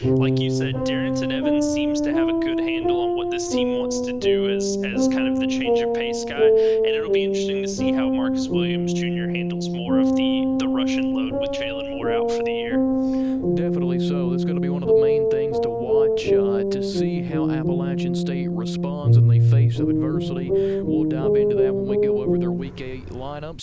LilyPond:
\new Staff \with { instrumentName = "tuba" } { \time 4/4 \tempo 4 = 85 c4 c'4 d'4 e'4 | f'4 b4 g4 c'4 | ais4 a4 g4 c'4 | f2 c'2 |
cis'4 ais4 c'4 f4~ | f4 a4 ais8 a8 g4 | f8 dis8 f2 ais,4 | dis8 f8 g8 dis8 gis8 g8 gis8 f8 | }